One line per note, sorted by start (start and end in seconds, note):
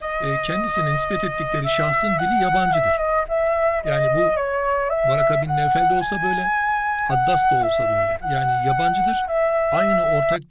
0.00 1.64 D#5
1.64 2.18 E5
2.18 2.72 F#5
2.72 2.97 E5
2.97 3.25 D#5
3.28 3.82 E5
3.83 4.36 D#5
4.36 4.89 C#5
4.89 5.44 E5
5.46 6.00 F#5
6.00 7.09 G#5
7.09 7.62 F#5
7.62 8.17 E5
8.20 9.27 F#5
9.27 10.36 E5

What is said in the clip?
E, kendisine nispet ettikleri şahsın dili yabancıdır. Yani bu Varaka bin Nevfel de olsa böyle, Addas da olsa böyle. Yani yabancıdır. Aynı ortak